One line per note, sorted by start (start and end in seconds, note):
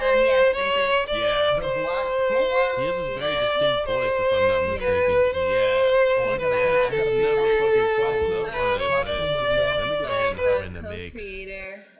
0.00 0.53 C5
0.53 1.06 C#5
1.07 1.60 D5
1.61 3.20 C5
3.20 3.85 D5
3.85 4.78 C5
4.80 5.33 B4
5.33 6.38 C5
6.38 6.90 B4
6.90 8.49 A4
8.52 8.78 B4
8.78 9.05 C#5
9.05 10.07 D5
10.07 10.33 C#5
10.37 10.64 B4